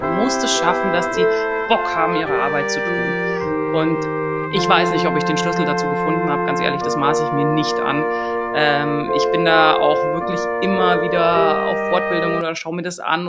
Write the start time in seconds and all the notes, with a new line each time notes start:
0.00 C4 E4 G4 C5
0.55 B3
1.12 A3 A4
1.71 F4
2.24 G3 G4 A#4 D5
2.84 F3
3.39 D#3 C5
4.52 F3 F4 A4
6.79 A#3 A#4 D5
9.05 A3 C5
10.20 A#3 A#4 D5
10.74 A3
11.32 G3 G4 D#5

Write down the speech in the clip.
Du musst es schaffen, dass die Bock haben, ihre Arbeit zu tun. Und Ich weiß nicht, ob ich den Schlüssel dazu gefunden habe. Ganz ehrlich, das maße ich mir nicht an. Ähm, ich bin da auch wirklich immer wieder auf Fortbildung oder schaue mir das an